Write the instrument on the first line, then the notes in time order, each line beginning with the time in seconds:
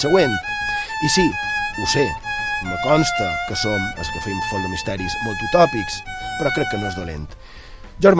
violin
0.00 F#5
0.43 G#5
0.87 A5
1.31 G#5
1.73 A5
2.23 G#5
2.64 F5
3.51 F#5
3.96 A5
4.97 G#5
6.05 F#5